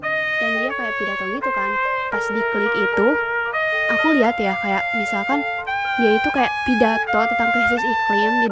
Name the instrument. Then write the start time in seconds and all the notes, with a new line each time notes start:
trumpet
0.02 D#5
0.69 C#5
1.41 C5
2.11 A#4
3.53 D#5
4.23 F5
5.66 G5
6.35 G#5
7.07 F5
7.77 A5